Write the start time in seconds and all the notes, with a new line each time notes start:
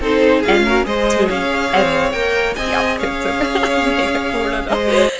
0.00 C4 D#4 A4 C5
0.39 G#4 F5
0.46 C#4 F4
0.64 F#4 A#4
0.84 G#3 G#4 C5 D#5
1.28 C#4 C#5 F5
1.72 C4
2.12 A#3 A#4 G5
2.55 C4 G#4 D#5 G#5
2.98 C#4 C#5 F5
4.68 G#3 C5 D#5
4.87 F#4